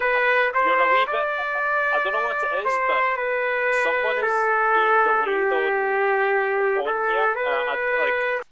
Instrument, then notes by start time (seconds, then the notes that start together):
trumpet
0.00 B4
0.54 C5
1.06 D5
2.65 C5
3.16 B4
4.22 A4
5.26 G4
6.85 A4
7.35 B4